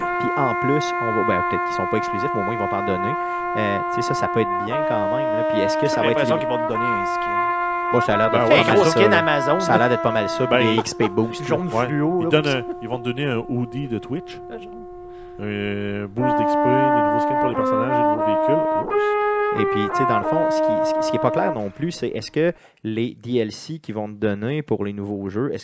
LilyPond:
\new Staff \with { instrumentName = "trombone" } { \time 4/4 \tempo 4 = 89 f'1~ | f'2. dis'4~ | dis'2 f'2 | e'1 |
f'1~ | f'1 | d'2 c'8 d'8 dis'4 | gis'4 g'8 f'8 dis'2 | }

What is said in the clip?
Puis en plus, on va, ben, peut-être qu'ils ne sont pas exclusifs, mais au moins, ils vont t'en donner. Tu sais, ça, ça peut être bien quand même. Là. Puis est-ce que ça J'ai va être. l'impression limité- qu'ils vont te donner un skin. Bon, ça a l'air Ben d'être ouais, un pas mal ça. Amazon. Ça a l'air d'être pas mal ça. Puis Ben, des XP Boost. là. jaune Ouais. fluo. Ils, là, donnent un- ils vont te donner un hoodie de Twitch, un boost d'XP, des nouveaux skins pour les personnages, des nouveaux véhicules. Oups. Et puis, tu sais, dans le fond, ce qui qui- ce qui pas clair non plus, c'est est-ce que les DLC qu'ils vont te donner pour les nouveaux jeux, est-ce